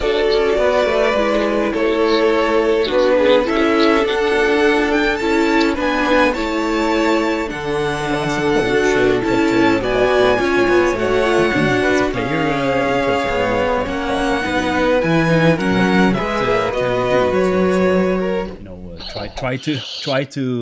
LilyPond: <<
  \new Staff \with { instrumentName = "violin" } { \time 4/4 \tempo 4 = 104 d''2. cis''4~ | cis''4 b'4 e''4 fis''4~ | fis''8 g''8 a''4 gis''4 a''4~ | a''4 fis''2. |
a''4 gis''2 fis''4~ | fis''4 f''2. | fis''2 gis''4 fis''4 | e''4 dis''4 cis''2 | }
  \new Staff \with { instrumentName = "violin" } { \time 4/4 a'4 b'2 a'4~ | a'4 fis'8 gis'8 a'2~ | a'2 b'4 cis''4~ | cis''4 a'2.~ |
a'4 d''4 cis''2~ | cis''8 b'8 cis''2.~ | cis''4 b'2 ais'4 | b'2.~ b'8 ais'8 | }
  \new Staff \with { instrumentName = "viola" } { \time 4/4 fis'2 e'2~ | e'4 d'4 e'4 d'4~ | d'4 e'4 d'4 e'4~ | e'4 d'2 fis'4 |
e'4 fis'4 f'4 fis'8 f'8 | fis'4 gis'2. | cis'4 dis'4 e'8 dis'8 cis'4 | gis'4 fis'2. | }
  \new Staff \with { instrumentName = "cello" } { \time 4/4 d'8 cis'8 b8 a8 gis4 a4~ | a4 b4 cis'4 d'4~ | d'4 cis'4 b4 a4~ | a4 d2 d'4 |
cis'4 b4 cis'8 b8 a4 | d'4 cis'2 b4 | ais4 b4 e4 fis4 | gis8 ais8 b4 fis2 | }
>>